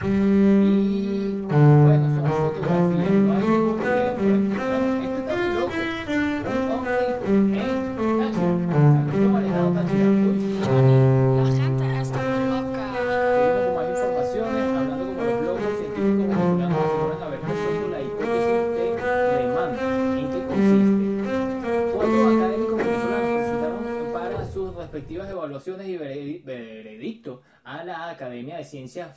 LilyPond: \new Staff \with { instrumentName = "double bass" } { \time 4/4 \tempo 4 = 79 g2 d4 dis8 f8 | g8 a8 b8 g8 c'4 f'8 e'8 | d'8 c'8 b8 g8 c'8 a8 f8 d8 | g8 f8 g4 c2 |
c'4 b2 c'4 | ais8 gis8 g8 f8 dis4 gis4 | ais4 b4 c'4 g4 | c'8 ais8 a4 ais2 | }